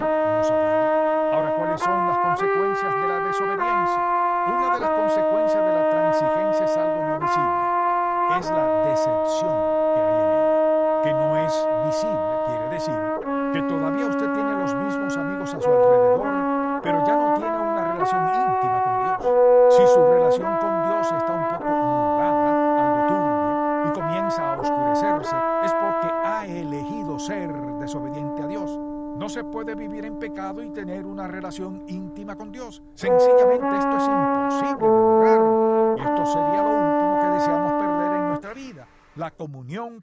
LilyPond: \new Staff \with { instrumentName = "trombone" } { \time 4/4 \tempo 4 = 50 dis'4. f'8 g'4 f'4 | dis'2 f'4 dis'4~ | dis'2. cis'4~ | cis'4 b8 cis'8 d'8 e'8 fis'4 |
b4 e'4 d'2 | e'8 d'8 e'4 d'2~ | d'2.~ d'8 b8 | cis'4 a4 d'2 | }